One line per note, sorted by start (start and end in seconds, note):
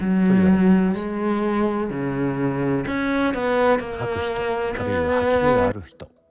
0.00 0.95 F#3
0.95 1.90 G#3
1.90 2.85 C#3
2.87 3.34 C#4
3.34 3.79 B3
3.79 4.74 A#3
4.76 5.71 B3